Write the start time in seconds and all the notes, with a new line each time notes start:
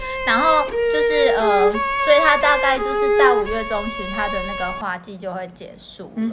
0.00 C5
0.72 A#4
1.40 G#4
1.73 C#5
2.41 C5
2.76 G#4
3.45 C#5